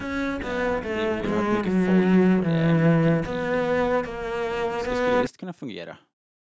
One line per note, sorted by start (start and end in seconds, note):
0.00 0.40 C#4
0.42 0.83 B3
0.83 1.23 A3
1.25 1.64 G#3
1.64 2.43 F#3
2.43 3.24 E3
3.25 4.04 B3
4.04 4.85 A#3
4.85 5.26 B3